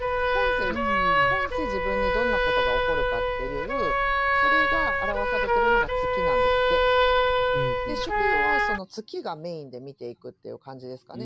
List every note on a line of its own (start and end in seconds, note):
0.00 0.73 B4
0.75 1.48 C#5
1.50 3.68 B4
3.68 5.14 C#5
5.14 5.47 B4
5.47 5.83 A#4
5.88 8.07 B4
8.08 8.78 G#4